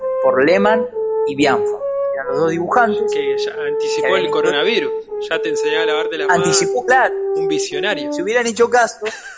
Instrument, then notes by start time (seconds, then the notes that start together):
horn
0.00 C5
0.47 B4
0.92 A4
1.36 G#4
1.77 C#5
2.23 B4
2.44 F#4
2.67 G#4
3.53 A4
5.08 G#4
5.30 A4
6.15 G4
6.81 F#4
7.04 G4
7.70 F#4
7.89 D4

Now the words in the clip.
por Lehman y Bianfa. Eran los dos dibujantes. Que ya anticipó el coronavirus, ya te enseñaba a lavarte las manos. Anticipó, claro. Un visionario. Si hubieran hecho caso,